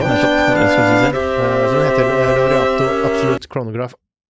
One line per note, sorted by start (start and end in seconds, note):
0.00 1.15 B3
0.00 1.11 D4
0.00 1.11 D5
0.00 0.55 G5
0.55 1.12 F5
1.11 2.83 C4
1.11 3.37 G4
1.11 2.81 C5
1.11 3.37 E5
2.83 3.37 C#4
2.83 3.37 A#4